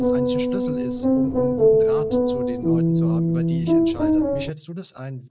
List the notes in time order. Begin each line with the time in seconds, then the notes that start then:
0.00 B3
1.02 C4
1.34 B3
1.58 A3
2.11 B3
2.62 E3
3.67 E4
3.99 D#4
4.21 C#4